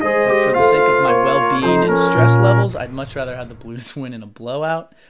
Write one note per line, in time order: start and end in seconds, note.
0.00 0.55 G#3
0.00 0.28 G#4
0.00 1.32 C5
0.00 0.54 D#5
0.28 0.53 G4
0.53 1.06 A3
0.53 1.61 F4
0.53 1.07 F5
1.06 1.59 A#3
1.06 1.61 C#5
1.32 1.59 A#4
1.61 2.15 F3
1.61 1.87 D#4
1.61 2.13 A4
1.61 1.88 C5
1.87 2.68 C#4
1.87 2.68 A#4
2.13 2.68 A#2
2.13 2.66 F4